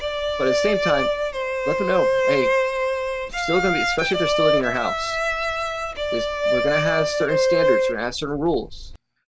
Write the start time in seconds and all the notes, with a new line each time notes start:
0.00 D5
1.32 C5
3.32 F5
3.98 G5
4.13 D5
4.63 E5
5.96 D5
7.28 C5